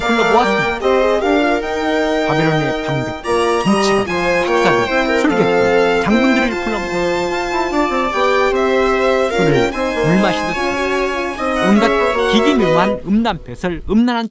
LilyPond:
<<
  \new Staff \with { instrumentName = "violin" } { \time 4/4 \tempo 4 = 148 f''4 g''4 dis''4 f''4 | g''1 | ais''2 gis''4 g''4~ | g''4 f''2 g''4 |
a''1 | g''4 e''2 f''8 g''8 | gis''1~ | gis''8 fis''8 e''4 fis''8 e''8 dis''4 | }
  \new Staff \with { instrumentName = "viola" } { \time 4/4 d''2 c''4 ais'4~ | ais'1 | d''4 dis''4 c''4 cis''4 | c''8 ais'8 a'2 c''4~ |
c''2. d''4~ | d''4 c''2 ais'4 | c''2 cis''2 | dis''4 cis''2 b'4 | }
  \new Staff \with { instrumentName = "horn" } { \time 4/4 ais'2 g'8 gis'8 g'8 f'8 | dis'1 | f'4 g'4 f'2 | e'4 c'2 e'4 |
f'1 | g'2. f'4 | dis'2 f'8 fis'4 f'8 | dis'4 gis'4 fis'2 | }
  \new Staff \with { instrumentName = "bassoon" } { \time 4/4 ais8 a8 g8 ais8 c'4 d'4 | dis'1 | ais4 g4 f4 ais4 | c'4 f2 c'4 |
f'4 f4 f'8 e'8 d'8 c'8 | b4 c'2 cis'4 | c'8 ais8 gis4 cis'2 | c'4 cis'8 b8 ais4 b4 | }
>>